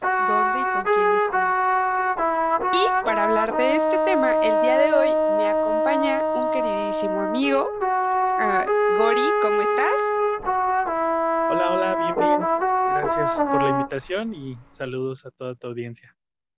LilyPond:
\new Staff \with { instrumentName = "trombone" } { \time 4/4 \tempo 4 = 138 fis'2 gis'4 fis'4~ | fis'4 e'4 fis'4 e'4 | dis'1~ | dis'1~ |
dis'4 gis'4 fis'2 | gis'1 | fis'4 e'2. | d'8 e'8 fis'4 e'8. d'16 cis'4 | }